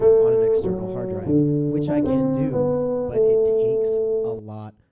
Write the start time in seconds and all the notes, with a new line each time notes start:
0.00 A3
0.62 F#3
1.25 D3
1.87 D4
2.04 C4
2.51 B3
3.12 A3